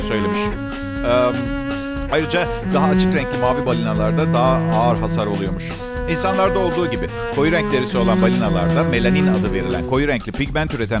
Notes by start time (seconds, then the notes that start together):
0.00 G#3
0.53 C#4
2.09 A#3
2.64 F#3
3.18 B3
3.67 E3
5.77 B3
7.09 A#3
7.37 G#3
7.91 F#3
8.44 E3
8.94 F#3
9.43 B2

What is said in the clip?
söylemiş. Ee, ayrıca daha açık renkli mavi balinalarda daha ağır hasar oluyormuş. İnsanlarda olduğu gibi koyu renk derisi olan balinalarda melanin adı verilen koyu renkli pigment üreten